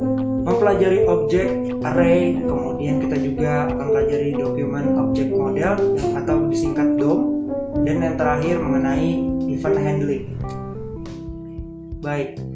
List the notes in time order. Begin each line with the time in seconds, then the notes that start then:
0.00 C4
0.46 A#3
0.94 A3
1.41 B3
1.92 C4
2.41 B3
2.87 C4
3.37 B3
3.85 A3
4.32 B3
4.83 C4
5.29 G3
5.76 G4
6.02 F4
6.26 E4
6.74 D4
7.48 C#4
7.72 D4
7.94 C4
8.19 B3
8.66 C4
9.64 G3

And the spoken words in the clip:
mempelajari objek, array, kemudian kita juga akan pelajari dokumen object model yang atau disingkat DOM, dan yang terakhir mengenai event handling. Baik,